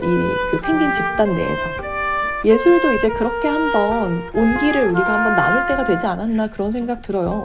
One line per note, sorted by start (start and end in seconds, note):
0.00 0.62 B4
0.62 1.23 G4
1.24 1.82 C5
1.82 2.43 D5
2.48 3.07 C5
3.07 4.31 A#4
4.34 4.93 G#4
4.93 6.17 F4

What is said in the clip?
이 그 펭귄 집단 내에서. 예술도 이제 그렇게 한번 온기를 우리가 한번 나눌 때가 되지 않았나 그런 생각 들어요.